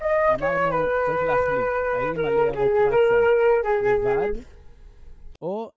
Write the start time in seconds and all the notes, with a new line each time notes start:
0.00 D#5
0.40 C#5
0.70 B4
2.15 A#4
2.54 G#4
2.90 A#4
3.63 G#4